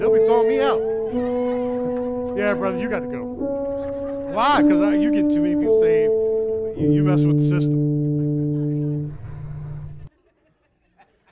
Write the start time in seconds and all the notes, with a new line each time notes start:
0.00 A3
1.11 B3
3.39 C#4
4.54 D4
5.62 A3
6.79 D3